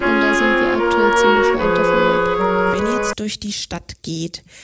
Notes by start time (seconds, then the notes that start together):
0.00 C#4 F4 G#4 C#5
0.38 C4
0.78 A#3 A#4
1.18 F#4
1.58 F3 G#4 B4
2.37 F#3 A#4
2.77 G#3 B4